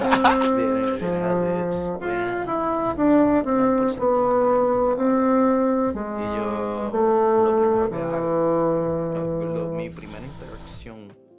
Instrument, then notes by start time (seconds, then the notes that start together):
bassoon
0.00 C4
1.00 F3
1.99 F4
2.46 E4
2.96 D4
3.44 C4
3.98 B3
4.97 C4
5.93 G#3
6.91 A3
7.90 E3